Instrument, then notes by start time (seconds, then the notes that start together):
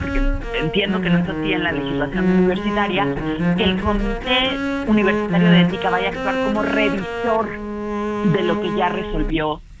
cello
0.00 C#4
0.42 A#3
0.87 F#3
1.04 F3
1.25 D#3
1.69 C#3
2.12 F#3
2.54 G#3
2.95 C#3
3.19 D#3
3.39 F3
3.56 F#3
3.80 G#3
3.99 A#3
4.23 C4
4.45 C#4
4.86 G#3
5.29 F3
5.70 A#3
6.15 C4
6.55 C#4
6.98 A#3
7.39 G#3